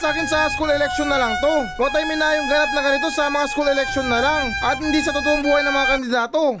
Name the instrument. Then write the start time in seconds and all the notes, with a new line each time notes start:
violin
0.00 G#5
0.62 F#5
1.81 G#5
3.60 G5
4.83 G#5
5.43 G5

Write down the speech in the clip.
sa akin sa school election na lang to. What I na yung ganap na ganito sa mga school election na lang, at hindi sa totoong buhay ng mga kandidato.